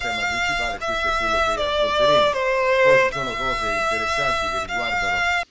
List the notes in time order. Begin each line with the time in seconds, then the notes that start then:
0.00 F5
0.80 E5
1.57 D5
2.33 C5
3.11 E5
4.68 F5